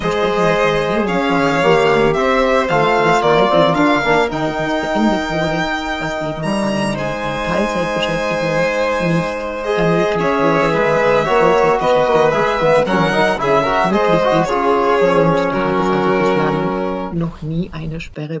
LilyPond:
<<
  \new Staff \with { instrumentName = "violin" } { \time 4/4 \tempo 4 = 112 dis''2 f''2 | e''4 f''4 d''4 f''4 | g''1 | ais''4 gis''2.~ |
gis''2 dis''4 e''4~ | e''2 dis''4 e''4 | fis''4 e''4 dis''4 cis''4~ | cis''4 ais'2. | }
  \new Staff \with { instrumentName = "violin" } { \time 4/4 c''2 cis''2 | c''2 ais'2~ | ais'1~ | ais'4 c''2.~ |
c''2. cis''4 | b'4 cis''4 b'2 | ais'4 gis'8 ais'8 c''4 gis'4~ | gis'4 fis'2. | }
  \new Staff \with { instrumentName = "trombone" } { \time 4/4 gis'2. g'4~ | g'4 f'2~ f'8 d'8 | dis'1~ | dis'1~ |
dis'2 gis'2~ | gis'4 fis'2 gis'8 b8 | cis'8 dis'8 e'8 fis'8 gis'8 fis'8 f'4 | cis'1 | }
  \new Staff \with { instrumentName = "bassoon" } { \time 4/4 gis2 cis'4 ais4 | c'4 a4 ais8 c'8 d'8 ais8 | dis'1 | g4 gis2.~ |
gis2. cis'4 | gis4 ais4 b8 ais8 gis4 | fis4 cis4 gis4 cis4 | f4 fis2. | }
>>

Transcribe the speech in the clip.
entsprechende Formulierung vorhanden sein, ähm, weshalb eben das Arbeitsverhältnis beendet wurde, dass eben eine äh, Teilzeitbeschäftigung nicht ermöglicht wurde und eine Vollzeitbeschäftigung aufgrund der Kinderbetreuung nicht möglich ist. Und da hat es also bislang noch nie eine Sperre